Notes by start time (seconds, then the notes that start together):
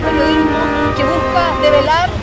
0.00 D#4 G4 A#4 D#5
0.47 D4
0.92 C4 C5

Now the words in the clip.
periodismo que busca develar